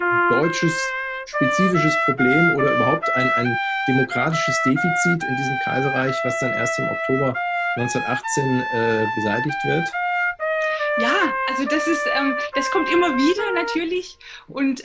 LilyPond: \new Staff \with { instrumentName = "trumpet" } { \time 4/4 \tempo 4 = 139 f'4 c''2 d''4 | e''4 f''4 d''4 e''4 | g''4. f''8 e''4 f''4 | g''2 e''2~ |
e''4 f''4 gis''4 a''4~ | a''2 g''4 f''4 | dis''4 d''4 c''4 d''4~ | d''4 c''2 ais'4 | }